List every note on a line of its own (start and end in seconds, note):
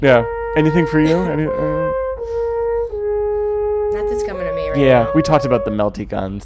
0.02 1.45 A#4
1.45 2.17 C5
2.17 2.89 A#4
2.89 4.31 G#4
4.31 5.76 C#5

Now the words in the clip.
Yeah. Anything for you? Any, uh, Nothing's coming to me right now. yeah, now. we talked about the melty guns.